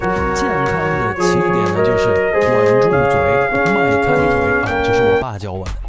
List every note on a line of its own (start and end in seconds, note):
0.00 1.16 F#3
0.00 1.17 F#4
0.00 1.15 A#4
0.00 1.73 C#5
1.15 1.74 F3
1.15 1.75 G#4
1.15 2.31 C#5
1.75 2.33 F#3
1.75 2.33 A#4
1.75 2.91 D#5
2.31 2.91 G#3
2.31 3.50 G#4
2.31 2.89 C5
2.89 3.49 C#3
2.89 3.47 C#5
2.89 4.66 F5
3.49 5.22 C#4
3.49 4.06 C#4
3.49 4.65 G#4
4.06 4.64 B3
4.66 5.22 A#3
4.66 5.22 A#4
4.66 5.22 G5